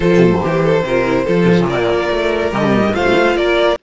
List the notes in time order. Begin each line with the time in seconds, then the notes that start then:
0.00 F3 F4 A4 C5
0.41 E3 G4
0.64 A4
0.82 C3 F4 A#4
1.05 E4
1.24 F3 F4 A4
1.66 A#3 A#4 D5
2.10 A3
2.51 G3 G4 D#5
2.93 A3 F4 C5 F5
3.36 A#3 A#4 D5